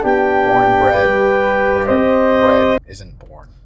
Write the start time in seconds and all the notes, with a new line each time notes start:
0.00 B3 D4 G4 G5
0.92 G3 G4 B4
1.86 C4 C5 D#5